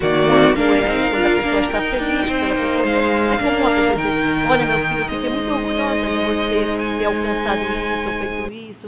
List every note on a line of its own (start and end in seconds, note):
0.00 0.55 D#3
0.00 0.27 A#3
0.00 0.56 F#4
0.00 0.55 D5
0.27 0.55 C4
0.55 0.83 A#3
0.55 0.83 D4
0.55 2.26 A#4
0.55 1.67 F5
0.85 1.11 C4
0.85 1.14 D#4
1.11 1.40 D4
1.11 1.43 F4
1.41 1.69 A#3
1.41 1.71 D4
1.67 1.98 D#4
1.67 2.80 G5
1.73 3.38 D#4
1.98 2.27 D4
2.27 2.55 C4
2.27 3.40 C5
2.55 2.83 A#3
2.83 3.40 G#3
2.83 3.97 F5
3.38 3.95 A#3
3.38 3.95 D4
3.38 5.11 A#4
3.95 5.08 D#3
3.95 8.48 D#4
3.95 5.08 G5
5.08 8.49 G#3
5.08 8.49 C5
5.08 6.77 D#5
6.79 8.48 G#5